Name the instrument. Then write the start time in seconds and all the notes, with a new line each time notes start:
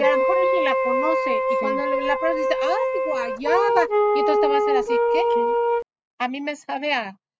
saxophone
0.00 C5
3.43 A#4
3.87 G#4
4.86 A#4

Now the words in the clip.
Y a lo mejor él ni la conoce. Y Sí. cuando la pruebas dice, ¡ay, guayaba! Y entonces te va a hacer así, ¿qué? A mí me sabe a,